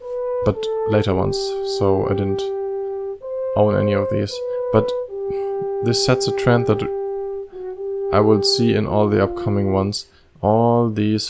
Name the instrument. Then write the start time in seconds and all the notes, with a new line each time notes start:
horn
0.00 B4
0.53 A4
1.05 G4
3.21 C5
4.29 B4
5.08 G4
7.52 F#4
7.76 G4
8.86 F4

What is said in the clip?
but later ones, so I didn't own any of these. But this sets a trend that I will see in all the upcoming ones. All these